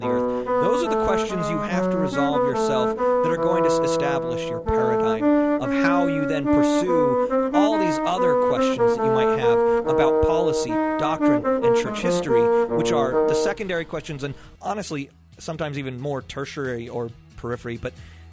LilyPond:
\new Staff \with { instrumentName = "bassoon" } { \time 4/4 \tempo 4 = 142 b,4 b4 a4 gis4 | fis4 cis'8 b8 a4 b4 | e2. a4~ | a16 d'4 cis'2 d'8.~ |
d'16 b4 c'8 d'8 dis'4 b8.~ | b16 c'8 ais8 a4 ais4 dis8.~ | dis4~ dis16 dis'4~ dis'16 d'8 c'8 ais8 | gis8 f8 ais4 ais,4 dis4 | }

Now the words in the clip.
the earth? Those are the questions you have to resolve yourself that are going to establish your paradigm of how you then pursue all these other questions that you might have about policy, doctrine, and church history, which are the secondary questions and honestly, sometimes even more tertiary or periphery, but